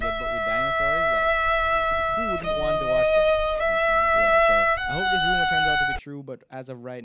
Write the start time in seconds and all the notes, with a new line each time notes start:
0.00 E5
2.43 D#5
3.59 E5
4.77 F#5